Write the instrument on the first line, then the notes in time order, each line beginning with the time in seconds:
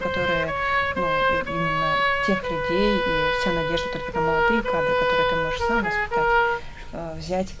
oboe
0.00 C5
0.46 C#5
0.95 C5
1.45 C#5
2.42 B4
4.13 A#4
4.64 B4
5.59 A#4
5.82 G#4
6.11 A#4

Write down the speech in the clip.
которое, ну, именно тех людей, и вся надежда только на молодые кадры, которые ты можешь сам воспитать. Э, взять